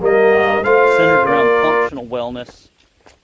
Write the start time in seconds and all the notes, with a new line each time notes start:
0.00 G3 A#3 A#4 D#5
0.63 A3 F4 C5 F5
1.25 A#3 A#4 D5